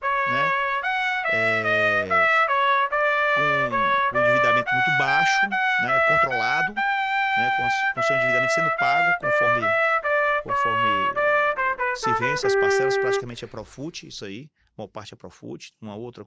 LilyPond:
\new Staff \with { instrumentName = "trumpet" } { \time 4/4 \tempo 4 = 145 cis''2 fis''4 e''4 | dis''4 e''4 cis''4 d''4~ | d''4 cis''4 d''4~ d''16 fis''8.~ | fis''16 g''4 fis''4 e''4 fis''8.~ |
fis''16 g''2. e''8.~ | e''4~ e''16 f''4 d''4 e''8.~ | e''16 d''4 cis''4.~ cis''16 d''4 | c''8 b'8 a'8 b'8 g'2 | }